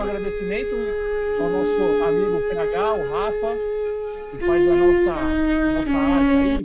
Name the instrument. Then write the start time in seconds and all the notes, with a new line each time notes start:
viola
0.00 G#4
4.40 F4
5.14 D#4
5.86 C#4